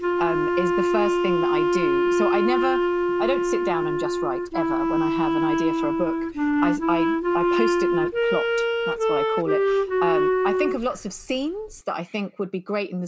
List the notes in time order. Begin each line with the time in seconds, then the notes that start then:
0.00 F4
4.51 E4
6.34 D4
6.78 E4
7.21 F4
8.12 A#4
8.97 A4
9.45 G4
9.87 F#4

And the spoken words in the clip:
um, is the first thing that I do. So I never, I don't sit down and just write ever. When I have an idea for a book, I I, I post it note plot. That's what I call it. Um, I think of lots of scenes that I think would be great in the